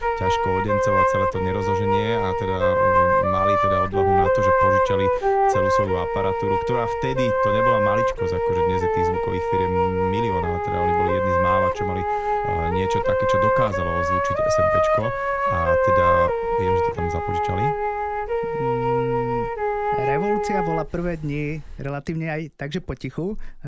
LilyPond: \new Staff \with { instrumentName = "flute" } { \time 4/4 \tempo 4 = 92 ais'4 c''4 ais'2 | c''4 d''4 g'8 c''4 b'8 | g'8 c''8 ais'2 c''4~ | c''8 ais'4 a'8 ais'2 |
gis'4 c''4 gis'4. ais'8 | c''4 cis''4 dis''4 cis''4 | c''4 ais'4 gis'2 | ais'2 gis'2 | }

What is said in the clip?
ťažko odencov a celé to nerozoženie a teda mali teda odvahu na to, že požičali celú svoju aparatúru, ktorá vtedy, to nebola maličkosť, akože dnes je tých zvukových firiem milión, ale teda oni boli jedni z mála, čo mali niečo také, čo dokázalo ozvučiť SMPčko a teda viem, že to tam zapožičali. Mm, revolúcia bola prvé dni relatívne aj takže potichu.